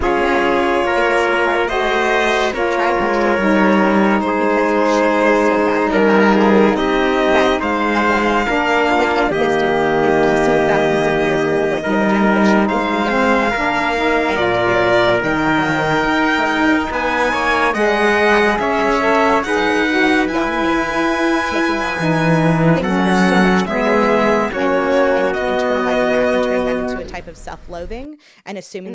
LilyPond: <<
  \new Staff \with { instrumentName = "violin" } { \time 4/4 \tempo 4 = 71 cis''2 dis''4 cis''4~ | cis''4 c''2 ais'4 | dis''4 f''2 dis''4~ | dis''2. f''4~ |
f''4 d''4 g''2 | gis''4 fis''4 e''4 fis''4 | gis''2. fis''4 | e''4 cis''4 dis''2 | }
  \new Staff \with { instrumentName = "trumpet" } { \time 4/4 gis'4 ais'4 c''4 ais'4~ | ais'4 gis'2 ais'8 gis'8 | g'4 c''4 ais'8 f'8 g'4~ | g'2 ais'4 c''4 |
ais'1 | b'8 cis''8 dis''4 cis''4 b'4~ | b'2. a'4 | gis'4 fis'2. | }
  \new Staff \with { instrumentName = "saxophone" } { \time 4/4 f'2 fis'4 f'4 | dis'1~ | dis'2 d'4 ais4~ | ais2 dis'4. c'8 |
d'8 dis'8 f'4 dis'2~ | dis'4 gis'4. a'8 gis'8 fis'8 | e'2 dis'4 cis'4 | b4 cis'4 b2 | }
  \new Staff \with { instrumentName = "cello" } { \time 4/4 cis'4 ais4 a4 ais8 gis8 | g4 gis2 g4 | c'4 gis4 ais4 dis4~ | dis2 g4 gis4 |
ais4 ais,4 dis4 dis'4 | b8 ais8 gis4 cis'4 dis'4 | e'2 e4 fis4 | gis4 ais4 b2 | }
>>